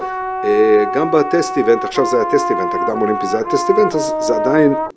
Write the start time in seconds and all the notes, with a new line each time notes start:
0.00 F#4
1.94 F4
2.93 F#4
3.43 F4
3.92 D#4